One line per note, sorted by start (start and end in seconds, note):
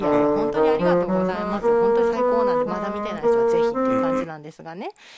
0.00 0.53 D3
0.53 0.78 D#3
0.78 1.05 F3
1.07 1.33 F#3
1.33 1.59 G#3
1.61 2.14 A#3
2.14 2.65 B3
2.65 3.18 G#3
3.21 3.73 A#3
3.73 4.24 C4